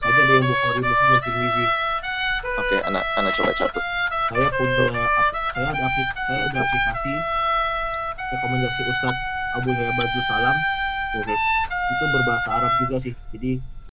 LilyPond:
\new Staff \with { instrumentName = "oboe" } { \time 4/4 \tempo 4 = 149 d''4 cis''4 d''4 e''4~ | e''4 fis''4 b'4 e''4~ | e''4~ e''16 f''4 e''8 d''8 c''8.~ | c''16 d''4 e''8 f''8 g''4 fis''8.~ |
fis''16 g''4 e''2~ e''8.~ | e''16 fis''2.~ fis''8. | g''1 | a''4 f''2 e''4 | }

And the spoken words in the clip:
saja, ada yang Bukhari Muslim dan Tirmizi. Oke, anak anak coba catat. Saya punya saya ada saya ada aplikasi rekomendasi Ustadz Abu Yahya Badrus Salam Mhm. itu berbahasa Arab juga sih. Jadi